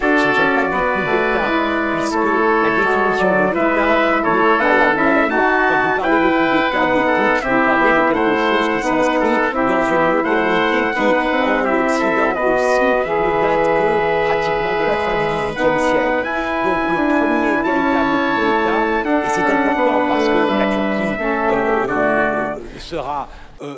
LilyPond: <<
  \new Staff \with { instrumentName = "trumpet" } { \time 4/4 \tempo 4 = 85 d''2. cis''4~ | cis''8 d''8 e''4 cis''8 fis''8 e''8 a''8~ | a''8 g''4 fis''4 e''4 fis''8~ | fis''4. e''4 fis''4.~ |
fis''8 e''4 dis''4 e''4.~ | e''2 fis''4 gis''4~ | gis''4 a''2 fis''4~ | fis''4 e''2 d''4 | }
  \new Staff \with { instrumentName = "oboe" } { \time 4/4 a'4 b'2 a'4~ | a'4 b'4 a'4. fis'8~ | fis'8 b'4. a'8 g'4 c''8~ | c''8 b'8 a'8 g'4 c''4 b'8~ |
b'8 g'8 a'8 b'2~ b'8~ | b'1~ | b'4 cis''2 a'4 | b'2 a'8 g'8 fis'4 | }
  \new Staff \with { instrumentName = "saxophone" } { \time 4/4 fis'2 e'2 | fis'4 e'4. d'8 e'8 fis'8~ | fis'8 e'4 dis'4 e'4.~ | e'8 dis'4 e'2 dis'8~ |
dis'8 e'4 fis'4 gis'4.~ | gis'2 dis'4 e'4~ | e'2. d'4~ | d'2 cis'4 a4 | }
  \new Staff \with { instrumentName = "bassoon" } { \time 4/4 d'8 cis'8 b8 a8 gis4 a4 | gis8 fis8 gis4 a8 b8 cis'8 dis'8~ | dis'8 e'4 b4 c'8 b8 a8~ | a8 b4 c'8 b8 a4 b8 |
c'4. b4 e4.~ | e4 gis4 b4 e'4 | d'4 cis'4 a4 d'8 cis'8 | b8 a8 g4 a4 d4 | }
>>